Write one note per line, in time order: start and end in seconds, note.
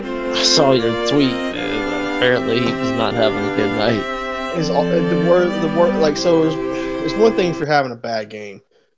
0.00 0.79 A3
0.00 0.76 C4
0.00 1.55 F4
0.00 0.79 C5
0.78 1.16 A#3
0.78 1.55 A#3
0.78 1.16 D5
1.16 1.53 C4
1.16 1.54 D#5
1.53 2.31 B3
1.53 2.29 D4
1.53 2.31 F5
1.59 4.59 G4
2.31 3.06 C4
2.31 3.05 C4
2.31 3.09 E5
3.05 3.81 B3
3.05 3.84 D4
3.05 3.85 F5
3.85 4.59 C4
3.85 5.36 C4
3.85 4.58 E5
4.58 5.35 F3
4.58 5.35 A4
4.58 6.10 D5
5.36 6.10 G3
5.36 6.12 B3
5.36 7.64 G4
6.10 7.62 C3
6.10 7.64 E4
6.10 7.64 C5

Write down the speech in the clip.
I saw your tweet, man. Apparently, he was not having a good night. Is the word the word like so? It's, it's one thing for having a bad game,